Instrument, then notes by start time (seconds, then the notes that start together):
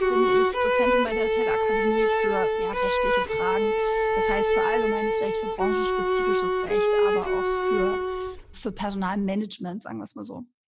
violin
0.00 F#4
0.53 B4
1.09 A4
2.72 B4
3.27 A4
5.58 F#4
6.68 G#4
7.25 F#4